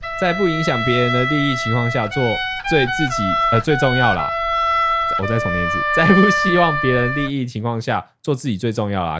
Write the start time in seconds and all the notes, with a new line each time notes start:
0.02 E5
2.10 F#5
2.63 G5
2.86 F#5
3.10 E5
3.68 F#5
4.17 E5
5.22 D5